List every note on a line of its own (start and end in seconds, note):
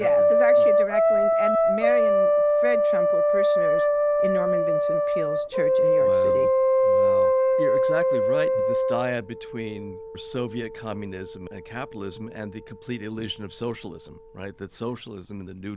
0.00 0.89 D5
0.89 1.82 E5
1.82 5.51 D5
5.52 9.18 C5
9.18 14.72 A4